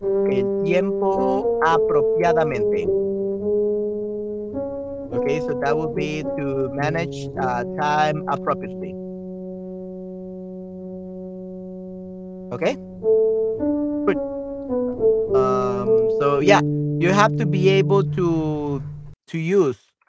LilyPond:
\new Staff \with { instrumentName = "tuba" } { \time 4/4 \tempo 4 = 106 g2 c'8 ais8 a4 | ais8 gis8 g4 gis2 | cis'4 b4 ais8 fis8 cis'4 | cis4 fis2.~ |
fis1~ | fis2. a4 | d'4 cis'4 b8 a8 g4 | a4 d2. | }